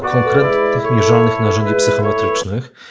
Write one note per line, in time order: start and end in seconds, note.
0.00 0.21 B3
0.00 0.42 F#4
0.00 0.81 B4
0.00 0.83 D5
0.23 0.43 A3
0.42 0.82 G#3
0.42 2.43 E4
0.81 1.63 A3
0.81 1.62 A4
0.81 1.64 C#5
1.62 2.02 G#3
1.62 2.01 B4
1.62 2.02 B4
2.01 2.43 A3
2.01 2.21 A4
2.01 2.43 C#5
2.26 2.43 B4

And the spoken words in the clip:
konkretnych, mierzalnych narzędzi psychometrycznych,